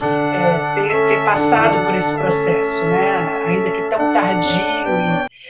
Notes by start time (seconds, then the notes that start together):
0.00 D3 D4 A4 F#5
0.89 A3 C#4 E5
1.30 D3 D4 F#5
1.56 E3
1.76 F#3
1.98 D3
2.17 A3 C#4 E5
3.95 D4 F#5
4.44 C#4
4.84 B3 B4 G5
5.07 C#5